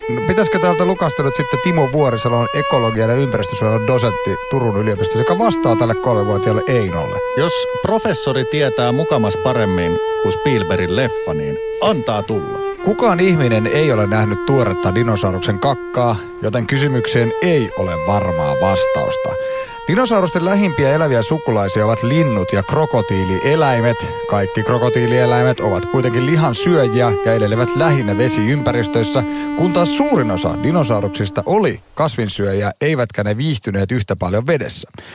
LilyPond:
\new Staff \with { instrumentName = "violin" } { \time 4/4 \tempo 4 = 61 a'4 b'4 cis''4 b'4~ | b'4 a'8 e'8 fis'4 b'4 | a'1~ | a'8 g'8 f'2.~ |
f'4 a'4 c''2 | ais'2 c''4 ais'4~ | ais'4 a'4 f'4 g'4 | f'8 dis'8 d'2. | }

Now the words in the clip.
No, pitäisikö täältä lukasta nyt sitten Timo Vuorisalon ekologian ja ympäristösuojelun dosentti Turun yliopistossa, joka vastaa tälle kolmevuotiaalle Einolle? Jos professori tietää mukamas paremmin kuin Spielbergin leffa, niin antaa tulla. Kukaan ihminen ei ole nähnyt tuoretta dinosauruksen kakkaa, joten kysymykseen ei ole varmaa vastausta. Dinosaurusten lähimpiä eläviä sukulaisia ovat linnut ja krokotiilieläimet. Kaikki krokotiilieläimet ovat kuitenkin lihan syöjiä ja elelevät lähinnä vesiympäristöissä, kun taas suurin osa dinosauruksista oli kasvinsyöjiä, eivätkä ne viihtyneet yhtä paljon vedessä.